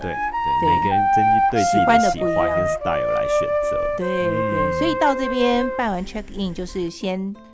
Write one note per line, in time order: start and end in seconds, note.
0.00 0.31 G#5
0.31 0.90 A#5
0.90 1.52 G5
1.53 2.15 F5
2.16 2.78 D#5
2.79 4.00 D5
4.00 5.86 C5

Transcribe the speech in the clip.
对对，对。每个人根据对自己喜欢的喜不一样。欢跟 style 来选择。对对，嗯。所以到这边办完 check in 就是先